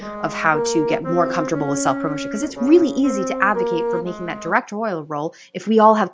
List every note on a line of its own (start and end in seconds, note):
0.00 0.50 G#3
0.50 1.01 A#3
1.03 1.51 C4
1.51 2.52 C#4
2.54 3.02 C#3
3.02 3.52 C4
3.53 4.03 A#3
4.03 4.53 G#3